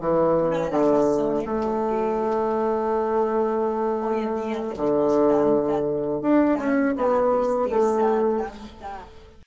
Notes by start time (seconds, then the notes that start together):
0.00 E3
0.70 D3
1.45 A3
4.76 D3
6.21 D4
6.58 C#4
6.95 B3
7.69 A3